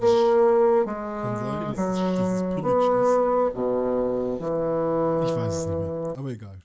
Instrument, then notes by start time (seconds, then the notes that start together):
bassoon
0.00 A#3
0.85 G#3
1.76 F#3
2.61 B3
3.54 B2
4.39 E3